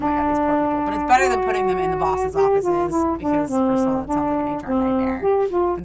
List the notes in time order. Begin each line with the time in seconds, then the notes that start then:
0.00 D4
1.15 F#4
2.32 G4
2.61 F4
2.88 E4
3.19 D4
3.48 C4
4.04 D4
4.64 C4
5.19 G4
5.48 F4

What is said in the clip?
my god, these poor people. But it's better than putting them in the boss's offices because, first of all, that sounds like an HR nightmare. And